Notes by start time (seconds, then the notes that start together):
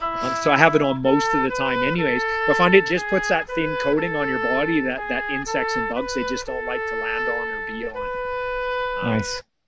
0.00 E4
1.04 A4
1.49 B4
1.97 A4
2.95 G#4
3.48 B4
3.96 A4
4.96 G#4
5.45 A4
5.95 B4
6.46 A4
7.94 B4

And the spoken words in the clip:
um, so I have it on most of the time, anyways. But find it just puts that thin coating on your body that that insects and bugs they just don't like to land on or be on. Um, nice